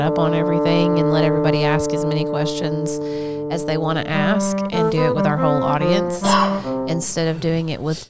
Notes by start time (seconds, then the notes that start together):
0.00 D3
4.12 G3
4.71 A3
4.95 B3
5.14 G3
5.35 C4
5.78 F3
6.20 G3
6.61 C3